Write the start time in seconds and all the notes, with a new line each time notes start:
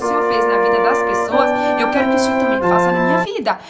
0.00 A#3 F4 A#4 D5
1.30 B3 D4 D5 G5
1.93 C4 E4 C5
2.60 F3 F4 A5
2.93 E4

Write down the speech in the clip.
Senhor fez na vida das pessoas, eu quero que o Senhor também faça na minha vida.